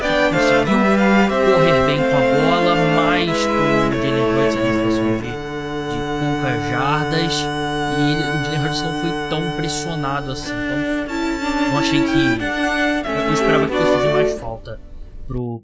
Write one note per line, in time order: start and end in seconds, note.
0.00 0.33 B3
0.00 0.69 D4
0.00 0.32 D5
0.00 0.32 G5
0.32 0.66 A3
0.32 0.65 C5
0.32 0.65 F5
0.65 1.29 G3
0.65 1.96 G4
0.65 1.30 B4
0.65 0.97 E5
0.97 1.29 F5
1.29 1.95 C4
1.29 3.26 C5
1.29 1.94 E5
1.96 3.27 A3
1.96 2.60 C4
1.96 3.26 F5
2.60 3.25 D4
3.26 3.92 G#3
3.26 5.21 E4
3.26 3.91 B4
3.26 3.91 E5
3.91 4.54 A3
3.91 13.36 A4
3.91 5.21 C#5
4.54 5.19 A2
5.21 10.43 D3
5.21 11.08 D4
5.21 11.07 F#5
10.45 11.06 D4
11.06 12.37 C#4
11.06 11.41 E4
11.06 12.05 A5
11.41 11.74 D4
11.75 12.38 E4
12.06 12.38 G5
12.38 13.04 D4
12.38 13.03 F#5
13.03 13.68 A3
13.03 13.70 C#4
13.03 13.68 E5
13.38 13.71 G4
13.68 14.00 B3
13.68 14.02 D4
13.68 14.36 F#4
13.68 14.38 D5
14.02 14.37 A3
14.02 14.35 F#4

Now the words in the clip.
equipe conseguiu correr bem com a bola, mais com o Jalen Hurts ali em situações de, de poucas jardas. E ele, o Jalen Hurts não foi tão pressionado assim. Então, não achei que. Eu, eu esperava que fosse fazer mais falta pro,